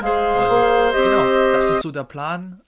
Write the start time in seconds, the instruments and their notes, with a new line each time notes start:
0.00 bassoon G#3, clarinet G#4, oboe C5, flute F5
0.48 bassoon A#3
0.92 bassoon C4, clarinet G4, flute D#5